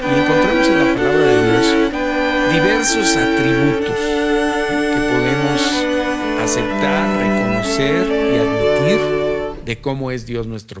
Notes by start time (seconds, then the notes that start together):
0.00 B3 D4 B4 G5
0.49 C#4 E4
0.95 D4 F#4 A4 F#5
1.44 C#4 E4
1.90 B3 D4 B4 G5
2.85 C#4 E4 A4
3.77 D4 F#5
5.24 C#4
5.70 B3 B4
6.21 A3
6.69 G3 E5
7.62 A3 C#4 A4
8.09 D5
8.58 D3 F#4